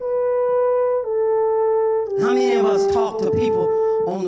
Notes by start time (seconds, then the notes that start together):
0.00 B4
1.03 A4
2.06 G4
3.10 A4